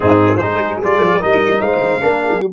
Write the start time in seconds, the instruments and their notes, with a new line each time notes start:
0.00 tuba G#2, trombone C4, horn D#4, trumpet G#4
0.37 tuba G#3, trombone D#4, horn G#4, trumpet C5
0.82 tuba G3, trombone F4, trumpet D5
0.99 tuba F3
1.20 tuba G3, trombone D#4, horn A#4, trumpet D#5
1.61 tuba G#3, horn C5, trumpet F5
2.01 tuba A#3, trombone D4, horn A#4
2.24 horn G#4